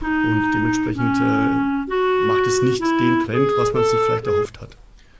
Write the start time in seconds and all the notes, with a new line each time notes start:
0.01 D#4
0.94 C#4
1.87 F#4
2.79 E4
3.32 G#4
3.72 A4
4.23 G#4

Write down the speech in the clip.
Und dementsprechend äh, macht es nicht den Trend, was man sich vielleicht erhofft hat.